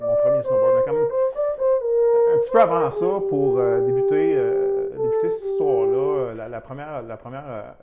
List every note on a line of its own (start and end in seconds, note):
0.00 0.44 D5
0.44 0.88 C5
0.88 1.10 A#4
1.10 1.32 C5
1.35 1.57 D5
1.58 1.80 C5
1.80 2.48 A#4
2.48 2.68 C5
2.68 2.91 A#4
2.91 3.14 G#4
3.16 4.95 G4
4.95 5.40 A4
5.40 6.31 G4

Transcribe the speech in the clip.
mon premier snowboard. Mais comme un petit peu avant ça, pour euh, débuter, débuter cette histoire-là, la, la première, la première